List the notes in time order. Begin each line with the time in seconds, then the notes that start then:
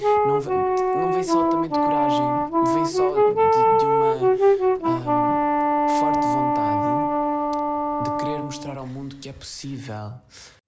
0.00 G#4
0.44 F#4
1.24 E4
1.67 D4
2.49 E4
2.91 F#4
3.12 G#4
3.33 A4
4.16 F#4
4.37 G4
4.56 F#4
4.78 E4
5.02 D4